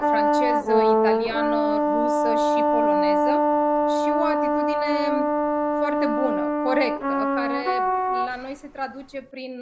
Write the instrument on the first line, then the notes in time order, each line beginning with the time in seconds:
trombone
0.00 D4
0.64 A3
1.30 D4
7.00 C#4
7.65 F#4